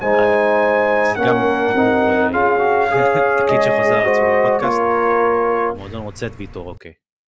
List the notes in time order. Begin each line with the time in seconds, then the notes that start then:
0.00 G#3 D#4 C5 G#5
1.15 A#3 C#4 A#4 F#5
1.74 C4 D#4
2.31 C#4 F4 G#4 F5
2.58 F#4
2.90 G#4 C#5
3.48 G#3 D#5
4.04 F#4 C5
4.59 A#3 F4 A#4 C#5